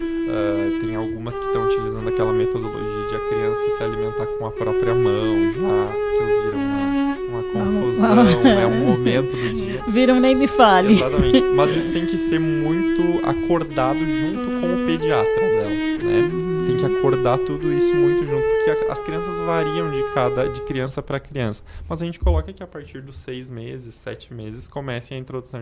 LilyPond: \new Staff \with { instrumentName = "viola" } { \time 4/4 \tempo 4 = 92 e'2 g'4 fis'4 | gis'2. fis'4 | e'8 fis'8 gis'4 cis'4 fis'4~ | fis'2. gis'4~ |
gis'4 fis'4 e'2~ | e'4 dis'4 b4 a'4 | dis'8 f'8 fis'2 f'4 | a'4 gis'2. | }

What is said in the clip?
Uh, tem algumas que estão utilizando aquela metodologia de a criança se alimentar com a própria mão, já aquilo vira uma uma confusão, é um momento do dia. Vira um nem me fale. Exatamente. Mas isso tem que ser muito acordado junto com o pediatra dela, né? Uhum. Tem que acordar tudo isso muito junto, porque a, as crianças variam de cada de criança para criança. Mas a gente coloca que a partir dos seis meses, sete meses, comece a introdução